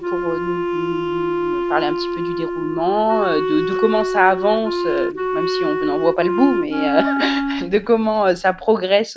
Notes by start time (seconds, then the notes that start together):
0.00 F4
3.06 F#4
4.61 F4
5.14 F#4
6.17 F4
6.67 C#4